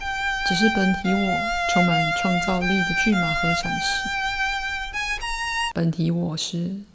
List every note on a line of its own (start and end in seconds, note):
0.00 1.04 G5
1.04 2.60 F5
2.60 3.12 G5
3.12 3.62 F5
3.62 4.92 G5
4.92 5.18 G#5
5.21 5.72 A#5